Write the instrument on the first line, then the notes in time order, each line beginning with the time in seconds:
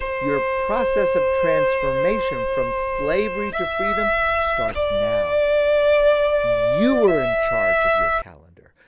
violin
0.00 C5
3.52 E5
4.74 D5
7.07 E5